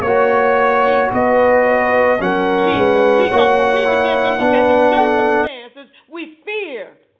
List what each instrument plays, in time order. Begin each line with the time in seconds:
0.00 tuba A#3, trumpet C#5, horn C#5
0.06 trombone F#4
1.12 tuba B3, horn B4, trumpet D#5
2.19 tuba F#3, trombone C#4, horn A#4, trumpet F#5
2.74 tuba G#3, horn B4
3.28 tuba A#3, trombone F#4, horn C#5
3.85 trombone E4
4.38 tuba B3, trombone D4, horn B4
4.96 horn A4